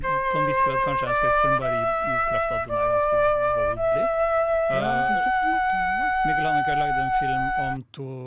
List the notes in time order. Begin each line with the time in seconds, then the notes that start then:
0.02 C5
1.06 D5
1.60 E5
2.68 D5
3.75 E5
4.81 F#5